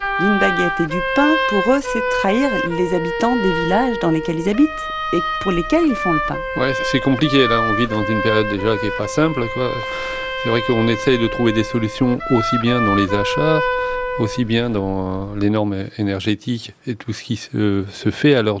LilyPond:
\new Staff \with { instrumentName = "oboe" } { \time 4/4 \tempo 4 = 133 g'2 c''2 | b'4 c''4 ais'2~ | ais'2 dis''2~ | dis''4 d''4 c''2 |
d''4. c''4. b'4 | c''1~ | c''2. e''4 | d''4 b'2. | }